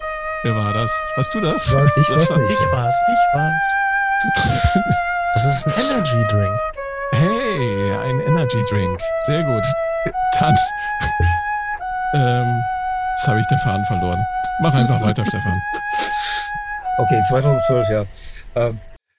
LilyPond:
\new Staff \with { instrumentName = "flute" } { \time 4/4 \tempo 4 = 107 dis''2. d''4 | c''4 f''4 g''2 | f''2 dis''2 | cis''4. b'2~ b'8 |
e''2 fis''4 gis''4~ | gis''4 fis''2.~ | fis''2. gis''4~ | gis''2 fis''4 e''4 | }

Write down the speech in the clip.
Wer war das? Weißt du das? War, ich war's nicht. Ich war's, ich war's. Das ist ein Energy Drink. Hey, ein Energy Drink. Sehr gut. Dann, ähm, jetzt habe ich den Faden verloren. Mach einfach weiter, Stefan. Okay, 2012, ja. Ähm,